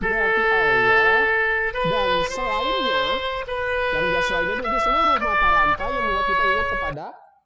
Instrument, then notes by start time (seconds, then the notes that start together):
oboe
0.02 A4
1.73 B4
2.29 C5
3.47 B4
4.63 E5
5.19 D5
5.78 C#5